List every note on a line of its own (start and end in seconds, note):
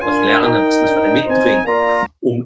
0.00 0.43 D4
0.00 0.41 F4
0.00 1.23 A#4
0.00 0.41 G#5
0.43 0.83 D#4
0.43 1.66 D#4
0.43 1.25 G5
0.84 0.94 D4
0.94 1.04 D#4
1.04 1.25 D4
1.23 1.64 C4
1.23 1.64 C5
1.23 1.66 G#5
1.64 2.05 A#3
1.64 2.06 F4
1.64 2.06 D5
1.64 2.06 A#5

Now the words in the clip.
noch lernen? Was müssen wir denn mitbringen, um